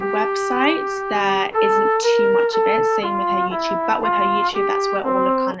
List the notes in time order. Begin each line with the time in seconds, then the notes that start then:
0.00 G4
1.54 A4
2.03 A#4
2.52 A4
3.03 F4
3.50 E4
4.02 F4
4.54 G4
5.03 C4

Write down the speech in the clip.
website, there isn't too much of it. Same with her YouTube, but with her YouTube, that's where all of kind